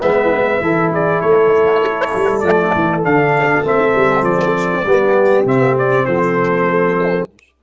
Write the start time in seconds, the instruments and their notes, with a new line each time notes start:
0.00 tuba G#3, trombone B3, horn B4, trumpet E5
0.60 tuba E3, trombone E4, horn A4
0.92 horn G#4, trumpet D5
1.21 tuba A3, horn A4, trumpet C#5
2.14 tuba G3
2.40 tuba F3, trombone A3, trumpet D5
2.75 tuba E3
3.03 tuba D3, trombone D4, trumpet F5
3.63 tuba A3, trombone C4, trumpet E5
3.95 tuba G3
4.21 tuba F3, trumpet D5
4.85 tuba G3, trombone B3, horn G4
5.45 tuba C3, trombone C4, trumpet E5
5.78 trumpet D5
6.05 tuba F3, horn A4, trumpet C5